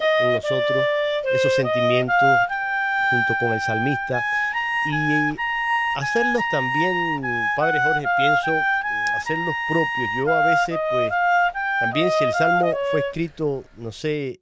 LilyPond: \new Staff \with { instrumentName = "clarinet" } { \time 4/4 \tempo 4 = 146 dis''4 d''2 c''4 | dis''4 f''4 g''2~ | g''2 gis''4 ais''4 | gis''4 ais''4. gis''4 ais''8~ |
ais''4. gis''4 fis''4 f''8~ | f''8 g''4 gis''4 ais''4.~ | ais''4 f''4 dis''4 f''4 | g''4 dis''4 f''8. dis''16 cis''4 | }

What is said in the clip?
en nosotros esos sentimientos junto con el salmista y hacerlos también, Padre Jorge, pienso hacer los propios. Yo a veces, pues, también si el salmo fue escrito, no sé,